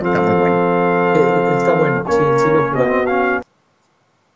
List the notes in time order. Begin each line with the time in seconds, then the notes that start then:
0.00 F3 C4 A4 F5
2.06 A#3 C#4 A#4 C#5
2.72 B3 F#4 D#5
2.87 C4
3.06 C#4 F5